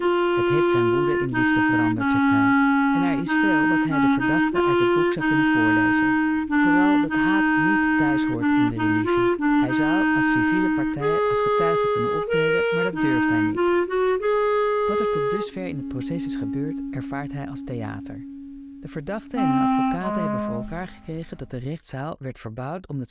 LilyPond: \new Staff \with { instrumentName = "clarinet" } { \time 4/4 \tempo 4 = 93 f'2 dis'4 cis'4~ | cis'4 dis'4 cis'8 dis'8 f'4 | dis'2 d'4 dis'4~ | dis'4 d'8 dis'8 f'8 d'8 dis'4~ |
dis'4 gis'2 ais'4 | dis'4 f'8 fis'8 gis'2 | cis'1~ | cis'2 c'4 gis4 | }